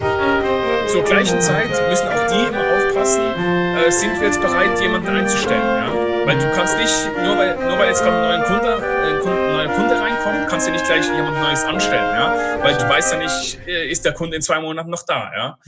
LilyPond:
<<
  \new Staff \with { instrumentName = "clarinet" } { \time 4/4 \tempo 4 = 143 dis''2. g''4 | f''2 g''4 e''4 | a''1 | g''4 f''4 d''4 g''4~ |
g''4 f''4 g''4 f''4~ | f''4 g''4 dis''4 f''4 | g''4 gis''2 g''4 | f''2 g''8 f''8 dis''8 f''8 | }
  \new Staff \with { instrumentName = "oboe" } { \time 4/4 ais'4 c''4. d''8 dis''4~ | dis''4 d''8 c''8 d''4 c''4~ | c''2 d''2 | dis''8 d''8 c''4 ais'2~ |
ais'2 dis''2 | d''8 dis''8 d''4 c''4 ais'4~ | ais'4 c''4. ais'4. | c''4 ais'8 gis'8 g'2 | }
  \new Staff \with { instrumentName = "horn" } { \time 4/4 g'2 gis'4 ais'4 | c''4 ais'8 gis'8 g'2 | f'1 | ais4 c'4 f'4 dis'4~ |
dis'4 f'4 c''2 | ais'4 g'2 f'4 | dis'2 f'4 dis'4~ | dis'4 d'2 c'4 | }
  \new Staff \with { instrumentName = "double bass" } { \time 4/4 dis'8 cis'8 c'8 ais8 gis8 g8 f8 dis8 | gis4 ais4 b4 c'4 | f4 f'8 e'8 d'8 c'8 ais8 a8 | g4 a4 ais4 dis4 |
dis'4 d'4 c'8 ais8 a4 | ais4 b4 c'4 d'4 | dis'8 d'8 c'4 d'4 dis'4 | gis4 ais4 b4 c'4 | }
>>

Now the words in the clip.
äh, zur gleichen Zeit müssen auch die immer aufpassen, äh, sind wir jetzt bereit, jemanden einzustellen, ja? Weil mhm. du kannst nicht, nur weil, nur weil jetzt gerade ein neuer Kunde, äh, ein Kunde, neuer Kunde reinkommt, kannst du nicht gleich jemand Neues anstellen, ja? Weil stimmt. du weißt ja nicht, äh, ist der Kunde in zwei Monaten noch da, ja?